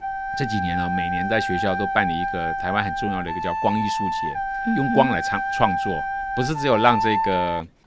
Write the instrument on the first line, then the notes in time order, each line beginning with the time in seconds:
flute
0.00 G5
3.25 A5
4.33 G5
6.53 A5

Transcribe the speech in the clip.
这几年呢，每年在学校都办理一个台湾很重要的一个叫光艺术节，用光来创创作，不是只有让这个